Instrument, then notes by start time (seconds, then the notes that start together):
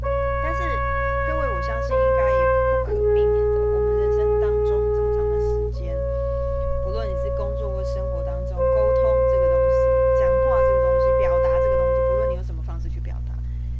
horn
0.02 C#5
1.90 C5
2.87 G#4
5.73 C#5
8.56 C5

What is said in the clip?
但是各位，我相信应该也不可避免的，我们人生当中这么长的时间，不论你是工作或生活当中，沟通这个东西，讲话这个东西，表达这个东西，不论你用什么方式去表达。